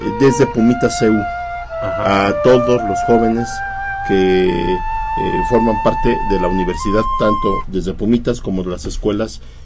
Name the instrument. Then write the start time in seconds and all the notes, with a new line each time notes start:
flute
0.00 A#4
0.56 F5
1.68 E5
2.22 D5
2.77 F5
3.35 G5
4.45 A5
6.67 A#5
6.78 C6